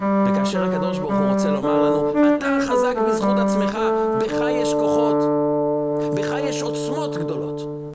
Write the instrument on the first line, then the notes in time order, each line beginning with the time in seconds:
bassoon
0.00 G3
0.52 F#3
1.08 G3
1.61 D3
2.13 D4
2.39 C#4
2.67 B3
2.94 A3
3.19 G3
3.74 A3
4.26 D3